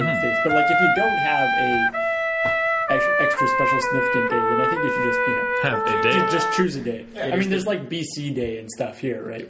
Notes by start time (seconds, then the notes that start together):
0.00 E5
0.48 F5
0.96 G5
1.93 E5
2.87 D5
3.37 C5
3.81 B4
4.29 A4
4.75 B4
5.72 A4